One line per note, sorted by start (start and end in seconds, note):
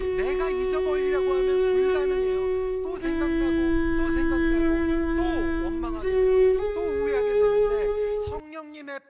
0.00 2.98 F#4
3.01 6.01 E4
6.02 6.58 F#4
6.58 8.38 G#4